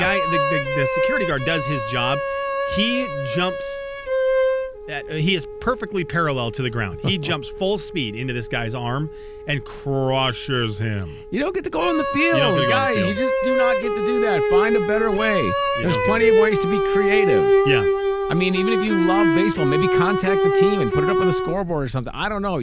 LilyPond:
\new Staff \with { instrumentName = "violin" } { \time 4/4 \tempo 4 = 89 cis''4 c''4 cis''2~ | cis''2 c''4 gis'4~ | gis'1~ | gis'1~ |
gis'4. cis''2 c''8~ | c''8 gis'2 cis''4 b'8 | a'8 g'2. fis'8 | e'4 fis'4 g'4 fis'4 | }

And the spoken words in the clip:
guy, the, the the security guard, does his job. He jumps uh, he is perfectly parallel to the ground. He jumps full speed into this guy's arm and crushes him. You don't get to go on the field, You don't get to go on the guys. field. You just do not get to do that. Find a better way. You There's plenty of ways to be creative. Yeah. I mean, even if you love baseball, maybe contact the team and put it up on the scoreboard or something. I don't know.